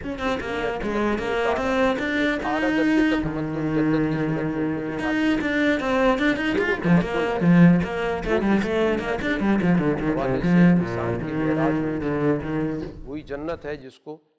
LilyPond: \new Staff \with { instrumentName = "cello" } { \time 4/4 \tempo 4 = 150 cis'8 c'8 ais4 gis4 ais4 | c'4 d'4 dis'2 | dis1~ | dis8 dis'4 d'4 c'4 d'8 |
dis'8 f'8 f8 ais4 f4 ais8~ | ais8 a8 g8 a4 ais8 d'8 g8 | f8 d8 dis8 c8 f4 ais,4 | dis2 d4 dis4 | }